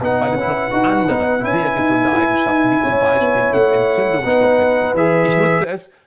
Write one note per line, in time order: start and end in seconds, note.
0.00 0.34 B3
0.00 0.38 D#4
0.00 2.81 B4
0.00 1.44 F#5
0.34 0.70 C#4
0.34 0.70 E4
0.70 1.07 D#4
0.70 1.06 F#4
1.07 1.43 B3
1.07 1.39 D#4
1.39 1.75 C#4
1.39 4.22 E4
1.39 3.53 G#5
1.75 2.11 D#4
2.13 2.45 E4
2.45 2.81 D#4
2.81 3.19 C#4
2.81 4.22 C#5
3.19 3.52 B3
3.52 4.22 A3
3.52 4.94 F#5
4.24 4.93 B3
4.24 4.95 D#4
4.24 5.64 B4
4.93 5.64 E3
4.93 5.64 G#4
4.93 5.64 E5